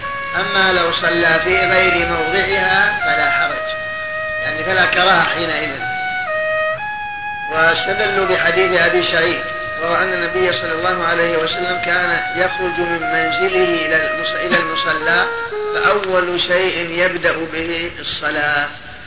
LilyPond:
\new Staff \with { instrumentName = "trumpet" } { \time 4/4 \tempo 4 = 120 cis''2 dis''4 f''4 | fis''4 gis''4 f''4 dis''4~ | dis''2. e''8 fis''8~ | fis''8 dis''4 gis''2 fis''8~ |
fis''8 e''4 dis''2~ dis''8~ | dis''2. f''4 | fis''4 gis''4 f''4 dis''4~ | dis''4 cis''4 ais'4 gis'4 | }